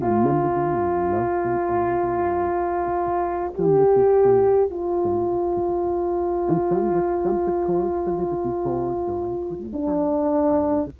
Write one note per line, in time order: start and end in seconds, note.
0.00 3.53 F4
3.53 4.70 G4
4.70 9.70 F4
9.73 10.90 D4